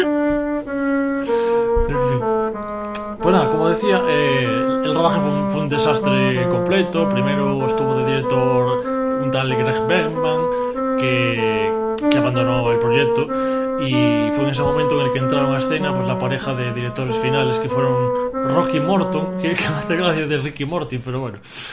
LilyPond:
\new Staff \with { instrumentName = "bassoon" } { \time 4/4 \tempo 4 = 95 d'4 cis'4 ais4 b8 a8 | gis4 a4 b4 c'4 | g4 a8 g8 f4 g4 | a4 b4 c'4 a4 |
b4 c'4 a4 d'8 c'8 | ais4 c'4 d'4 b4 | c'4 fis4 gis4 a4 | b4 c'4 fis4 gis4 | }